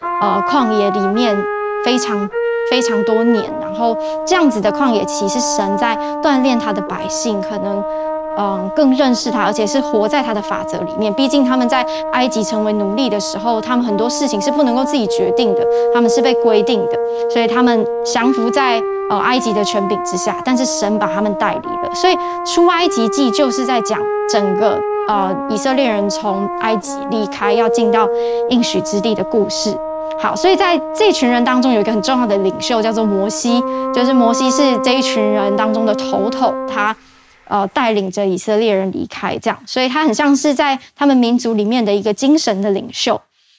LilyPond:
\new Staff \with { instrumentName = "trombone" } { \time 4/4 \tempo 4 = 52 f'8 fis'8 gis'4 ais'4 dis'4 | d'2 dis'2 | d'4 dis'2. | d'4 ais2~ ais8. g'16~ |
g'8. f'4 dis'4 f'4 g'16~ | g'8. gis'4 cis'8 dis'8 f'8 cis'8 ais16~ | ais8. dis'2.~ dis'16~ | dis'4 c'2. | }